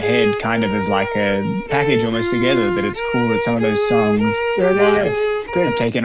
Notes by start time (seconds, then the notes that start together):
0.01 G#4
0.41 A#4
1.67 A4
2.12 F4
2.94 A#4
3.59 G#4
4.19 A#4
4.60 G4
5.02 G#4
5.47 A#4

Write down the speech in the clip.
Head kind of as like a package almost together. That it's cool that some of those songs Yeah, yeah, yeah. Live Take- have taken